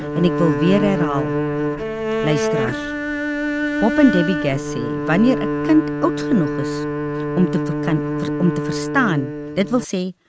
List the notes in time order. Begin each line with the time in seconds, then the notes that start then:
0.00 D3
1.78 A3
2.69 D4
4.52 D3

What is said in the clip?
En ek wil weer herhaal. Luisteraars. Bob en Debbie Gass sê wanneer 'n kind oud genoeg is om te kan om te verstaan, dit wil sê